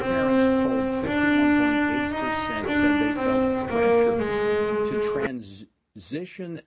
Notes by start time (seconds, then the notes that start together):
0.00 C4
1.06 D4
2.11 D#4
2.67 D4
3.16 C4
3.69 A#3
4.19 G#3